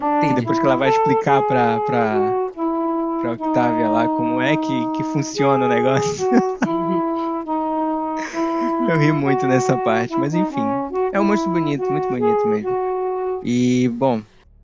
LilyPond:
\new Staff \with { instrumentName = "saxophone" } { \time 4/4 \tempo 4 = 143 d'4 e'4 a'4 gis'4~ | gis'4 fis'4 e'2 | dis'1~ | dis'8. gis'2 fis'4 e'16~ |
e'4.~ e'16 dis'2 e'16~ | e'2 fis'2 | e'8 dis'8 cis'4 fis'8 e'4. | fis'4 gis'4 fis'2 | }